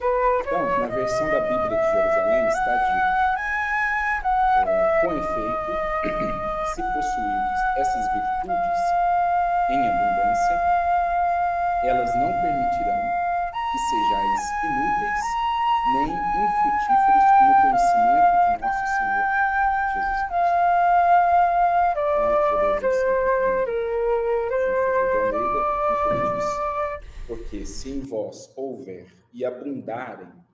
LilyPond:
\new Staff \with { instrumentName = "flute" } { \time 4/4 \tempo 4 = 71 b'8 cis''8 dis''4 e''4 fis''4 | gis''4 fis''8 e''8 dis''2 | fis''2 f''2~ | f''1 |
ais''4 gis''4 ais''4 gis''4 | g''4 f''4 g''2 | f''2 d''4 c''4 | ais'4 c''4 d''2 | }